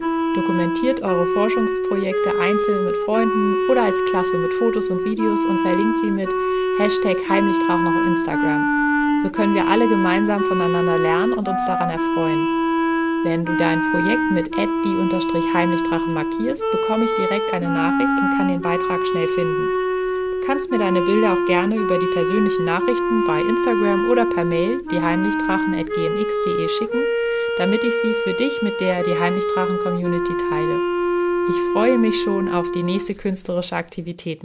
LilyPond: \new Staff \with { instrumentName = "clarinet" } { \time 4/4 \tempo 4 = 58 e'4 fis'4 gis'4 fis'4~ | fis'4 e'4 fis'4 e'4 | d'4 e'4 fis'4 b8 e'8~ | e'4 dis'4 e'2 |
a'4 cis'4 fis'2 | f'4 fis'4 f'2 | dis'4 gis'4 ais'2 | gis'4 f'2. | }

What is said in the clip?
Dokumentiert eure Forschungsprojekte einzeln mit Freunden oder als Klasse mit Fotos und Videos und verlinkt sie mit Hashtag Heimlichdrachen auf Instagram. So können wir alle gemeinsam voneinander lernen und uns daran erfreuen. Wenn du dein Projekt mit die-heimlichdrachen markierst, bekomme ich direkt eine Nachricht und kann den Beitrag schnell finden. Du kannst mir deine Bilder auch gerne über die persönlichen Nachrichten bei Instagram oder per Mail dieheimlichdrachen.gmx.de schicken, damit ich sie für dich mit der Die Heimlichdrachen Community teile. Ich freue mich schon auf die nächste künstlerische Aktivität